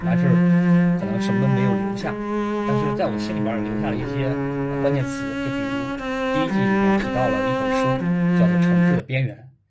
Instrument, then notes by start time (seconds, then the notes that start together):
cello
0.02 F3
1.00 G3
2.02 G#3
3.00 G#2
4.04 C#3
5.00 C#4
5.98 C4
6.50 G3
7.02 C4
8.00 F3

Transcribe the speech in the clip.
完事儿可能什么都没有留下，但是在我心里边留下了一些关键词，就比如第一季里面提到了一本书，叫做《城市的边缘》。